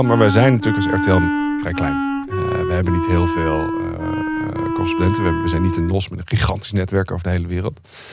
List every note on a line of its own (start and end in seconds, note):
0.00 0.57 C#4
0.58 1.68 D4
1.68 2.25 C#4
2.27 2.82 F#4
2.82 3.95 E4
3.95 4.52 D#4
4.52 5.93 E4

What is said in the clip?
Maar wij zijn natuurlijk als RTL vrij klein. Uh, we hebben niet heel veel uh, uh, correspondenten. We, hebben, we, zijn niet een NOS met een gigantisch netwerk over de hele wereld.